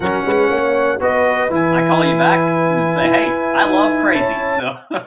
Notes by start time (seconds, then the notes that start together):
0.00 F#3 C#4 A#4 F#5
0.26 G#3 B4
0.48 A#3 C#5
0.99 B3 F#4 B4 D#5
1.49 E3 E4 G#5
3.01 E4
3.61 D#4
4.12 C#4 C#5 A5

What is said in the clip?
I call you back and say, "Hey, I love crazy, so